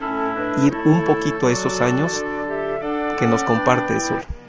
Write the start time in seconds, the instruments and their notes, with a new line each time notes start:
0.00 bassoon A2, clarinet C#4, oboe E4, flute A4
0.34 clarinet D4, flute B4
0.69 bassoon A3, clarinet E4, oboe A4, flute C#5
1.39 bassoon F#3, clarinet F#4, flute D5
2.09 bassoon D3
2.46 clarinet G4, flute E5
2.79 bassoon D4, clarinet A4, oboe D5, flute F#5
3.17 bassoon C#4
3.51 bassoon B3, clarinet D4, flute G5
3.90 clarinet E4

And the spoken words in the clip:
ir un poquito a esos años, que nos comparte eso.